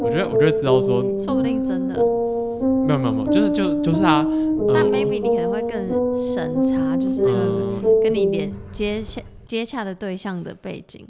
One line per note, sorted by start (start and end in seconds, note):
0.00 0.31 A#3
0.31 0.63 A3
0.65 1.28 G3
1.28 1.93 C4
1.96 2.60 A#3
2.60 3.25 C4
3.26 3.91 D4
3.91 4.57 D#4
4.58 5.22 G#3
5.22 5.87 A#3
5.89 6.54 B3
6.54 7.17 C4
7.17 7.82 G3
7.83 8.15 A3
8.15 8.47 G3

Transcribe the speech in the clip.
我觉得，我觉得知道说，说不定真的，没有没有没有，就是就就是他，呃但 maybe 你可能会更审查，就是那个嗯跟你连接洽接洽的对象的背景。